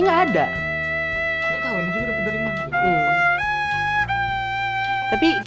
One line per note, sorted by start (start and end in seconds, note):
0.00 2.70 E5
2.72 3.38 F5
3.38 4.05 G#5
4.07 5.42 G5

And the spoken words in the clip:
nggak ada. Nggak tahu ini juga dapat dari mana Hmm. tapi